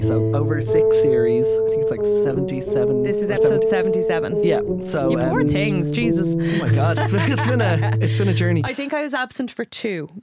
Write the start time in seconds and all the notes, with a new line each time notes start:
0.00 A2
0.66 A3
1.95 G#3
2.33 F#3
2.66 G#3
3.33 A3
4.29 G#3
4.67 F#3
5.00 E3
5.33 D3
6.01 E3
6.66 A2